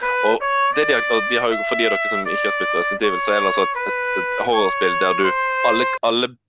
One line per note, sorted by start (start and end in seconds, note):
0.01 0.38 B4
0.40 0.73 C#5
0.73 1.48 D5
1.50 2.25 E5
2.25 3.00 D5
3.01 3.74 C#5
3.74 4.49 B4
4.52 5.23 C#5
5.23 5.98 C5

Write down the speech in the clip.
Og det de de har, for de av dere som ikke har spilt Resident Evil, så er det altså et, et, et horrorspill der du alle, alle